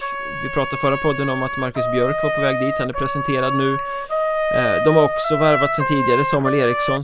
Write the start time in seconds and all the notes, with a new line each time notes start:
0.00 C#5
1.75 D#5
2.93 C#5
4.09 D#5
5.23 E5
5.79 C5
6.43 D5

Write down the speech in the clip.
vi pratade förra podden om att Marcus Björk var på väg dit, han är presenterad nu. De har också värvat sen tidigare Samuel Eriksson